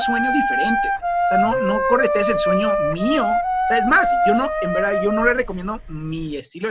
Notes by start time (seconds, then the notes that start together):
0.00 G5
1.01 F5
1.50 C5
1.97 D5
2.96 D#5
3.19 F5
3.42 F#5
3.95 F5
4.39 D#5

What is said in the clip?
sueños diferentes. O sea, no, no corretes el sueño mío. O sea, es más, yo no, en verdad, yo no le recomiendo mi estilo